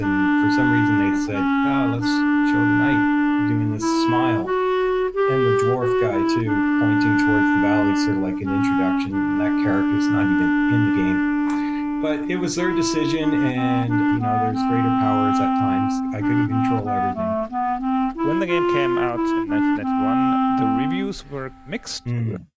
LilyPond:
\new Staff \with { instrumentName = "clarinet" } { \time 4/4 \tempo 4 = 91 d'2 cis'4 d'4~ | d'4.~ d'16 e'4 fis'4 g'16~ | g'8. fis'8 e'8 d'2~ d'16~ | d'8. cis'4 d'2~ d'16~ |
d'2. e'4 | d'8 c'8 d'8 b8 c'2~ | c'8 d'8 c'8 b8 a8 b8 c'8 e'8 | f'4 e'8 d'8 c'2 | }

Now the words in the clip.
And for some reason they said, oh, let's show the knight doing this smile and the dwarf guy too, pointing towards the valley, sort of like an introduction. And that character is not even in the game. But it was their decision, and you know, there's greater powers at times. I couldn't control everything. When the game came out in 1991, the reviews were mixed, mm.